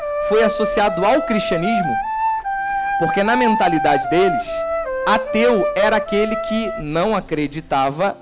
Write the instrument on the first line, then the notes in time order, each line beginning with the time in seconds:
flute
0.00 D5
0.82 E5
1.62 F5
1.82 G5
2.01 A5
2.43 G5
3.23 A5
3.63 G5
4.03 F5
4.45 E5
4.85 C5
5.25 D5
6.05 E5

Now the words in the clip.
foi associado ao cristianismo? Porque na mentalidade deles, Ateu era aquele que não acreditava